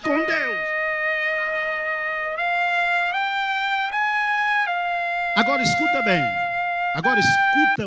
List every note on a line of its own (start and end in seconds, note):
0.03 2.37 D#5
2.37 3.12 F5
3.12 3.90 G5
3.91 4.66 G#5
4.66 7.00 F5
7.02 7.76 G5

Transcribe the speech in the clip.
com Deus. Agora escuta bem, agora escuta